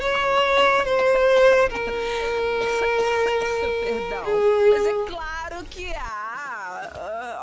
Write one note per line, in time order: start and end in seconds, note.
0.00 0.85 C#5
0.85 1.69 C5
1.69 4.23 A#4
4.24 5.09 G#4